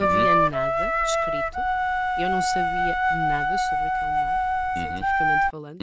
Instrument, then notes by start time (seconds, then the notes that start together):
flute
0.00 D5
0.51 E5
1.52 F#5
5.00 G5